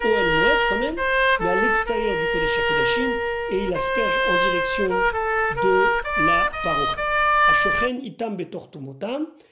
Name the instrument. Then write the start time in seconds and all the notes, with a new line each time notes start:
oboe
0.00 A#4
0.96 C5
1.39 A4
1.85 A#4
3.74 C5
4.89 A#4
5.12 A4
5.55 A#4
6.04 D5
6.52 D#5
6.96 D5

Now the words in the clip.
Oel Moed quand même, mais à l'extérieur du Kodesh HaKodashim, et il asperge en direction de la parochet. Ashochen itam betortumotam.